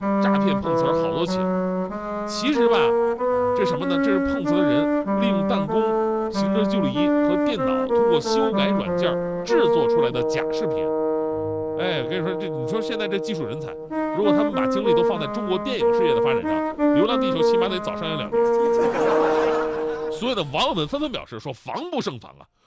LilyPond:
\new Staff \with { instrumentName = "bassoon" } { \time 4/4 \tempo 4 = 95 g4 e4 fis4 gis4 | ais4 b4 cis'4 d'4 | g4 a4 g4 d'4 | c'8 ais8 a8 g8 f4 ais4 |
dis1~ | dis2 dis'8 d'8 c'8 ais8 | gis4 ais4 dis'8 d'8 c'8 ais8 | gis4 ais4 dis2 | }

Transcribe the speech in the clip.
诈骗碰瓷儿好多起了。其实吧，这什么呢？这是碰瓷的人利用弹弓、行车记录仪和电脑，通过修改软件制作出来的假视频。哎，跟你说，这你说现在这技术人才。如果他们把精力都放在中国电影事业的发展上，《流浪地球》起码得早上映两年。所有的网友们纷纷表示说：“防不胜防啊！